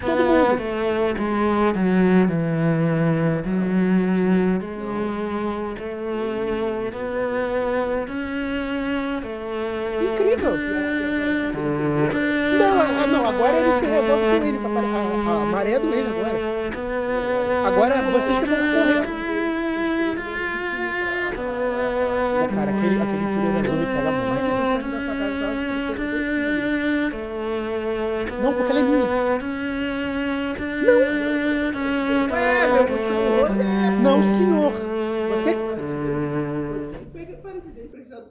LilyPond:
\new Staff \with { instrumentName = "cello" } { \time 4/4 \tempo 4 = 52 b8 a8 gis8 fis8 e4 fis4 | gis4 a4 b4 cis'4 | a4 d'4 d8 d'8 cis'8 b8 | a8 gis4 a4 b4 c'8 |
d'8 e'4 f'4 b4 g8~ | g8 c'4 cis'4 d'4 a8~ | a8 b4 cis'4 d'4 cis'8 | b8 a8 g4 a4 d4 | }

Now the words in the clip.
todo mundo. De todo mundo? Não, ah, o Passat? Não. Foi o Maré, Maré maneiro. Gostei do Maré. É. Incrível! E a, e a paradinha que ele pegou? Não, lá, é- não, agora ele se resolve com ele, com a, a- a maré é do Enio agora. É verdade. Agora Pô, vocês que vão a correr. BMW dele que ele escolheu também é muito bonita. A, a, a Pô, cara, aquele, aquele interior azul me pega muito. Imagina eu saindo da sua casa com ela fritando até a esquina ali. Não, porque ela é minha. Agora tu faz Ué, meu último rolê, pô. Não, senhor. Você com a Paraty dele que tu, tu pega a Paraty dele emprestado